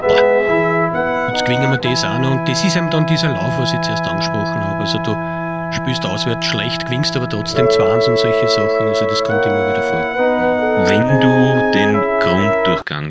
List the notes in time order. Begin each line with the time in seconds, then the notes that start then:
0.00 G#3 B3 G#4 E5
0.47 E3 E4
0.90 B3 B4 F#5
1.32 D#4
1.80 E3 E4 G#5
7.53 A3 C#5 E5
9.28 A#3 F#5
10.13 B3 D#4 B4
10.59 A4
11.07 C4 G#4 G#5
11.92 C#4 E4 E5
12.38 A#4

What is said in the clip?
boah, jetzt gewinnen wir das auch noch. Und das ist eben dann dieser Lauf, was ich zuerst angesprochen habe. Also du spielst auswärts schlecht, gewinnst aber trotzdem 20 und solche Sachen. Also das kommt immer wieder vor. Wenn du den Grunddurchgang